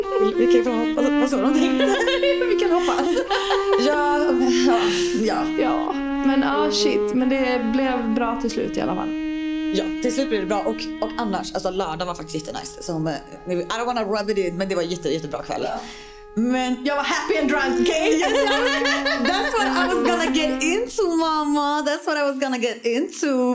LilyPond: \new Staff \with { instrumentName = "viola" } { \time 4/4 \tempo 4 = 92 g'8 f'8 dis'8 d'8 c'4 f'4~ | f'4 g'4 f'2 | dis'4 cis'4 gis4 cis'4~ | cis'4 dis'2.~ |
dis'2 gis'2~ | gis'1~ | gis'2~ gis'8 fis'8 f'8 dis'8 | cis'2 c'8 ais8 c'4 | }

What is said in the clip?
vi, vi kan ju få hoppas att jag såg någonting. vi kan hoppas. ja, ja, ja. Ja, men ah shit. Men det blev bra till slut i alla fall. Ja, till slut blev det bra. Och, och annars, alltså lördag var faktiskt jättenice. Som, I don't wanna rub it in, men det var jätte, jättebra kväll. Ja. Men jag var happy and drunk, okay? Yes, that's what I was gonna get into mamma. That's what I was gonna get into.